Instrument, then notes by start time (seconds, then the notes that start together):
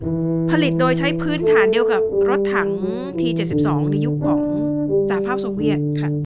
tuba
0.01 E3
1.40 A3
2.11 G3
2.80 F#3
3.14 E3
3.50 D3
4.21 D4
4.87 G3
5.57 D3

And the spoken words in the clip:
ผลิตโดยใช้พื้นฐานเดียวกับรถถัง T72 ในยุคของ สหภาพโซเวียตค่ะ